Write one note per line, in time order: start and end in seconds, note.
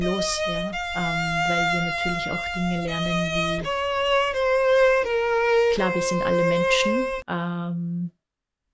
0.01 0.72 D#5
0.72 2.87 F5
2.87 3.59 D#5
3.64 4.33 C#5
4.33 5.03 C5
5.03 5.76 A#4
5.77 7.22 C5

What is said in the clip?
los, ja, ähm, weil wir natürlich auch Dinge lernen wie, klar, wir sind alle Menschen, ähm,